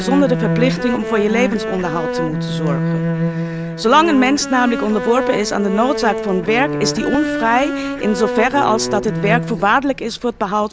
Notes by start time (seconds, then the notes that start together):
0.00 F#3
0.24 E3
0.77 B3
1.00 A3
1.27 G3
1.54 A3
1.81 B3
2.31 E3
3.84 G#3
4.40 C#4
4.89 B3
5.40 A3
6.45 D3
6.98 D4
7.46 C#4
8.00 B3
8.50 B2
9.06 E3